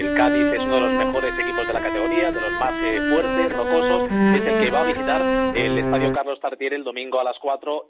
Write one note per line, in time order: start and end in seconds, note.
0.00 0.56 D4
0.56 1.14 C4
1.14 1.73 F4
1.77 2.33 E4
2.33 2.63 F4
2.66 2.93 E4
2.93 3.20 D4
3.20 3.50 C4
3.51 4.09 B3
4.09 4.37 G3
4.37 4.67 A3
4.68 4.95 B3
4.95 5.54 C4
5.56 6.15 C3